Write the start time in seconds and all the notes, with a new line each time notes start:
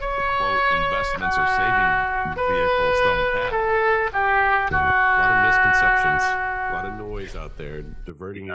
0.00 C#5
1.20 F#4
2.36 B4
3.51 A4
4.12 G4
4.71 F#4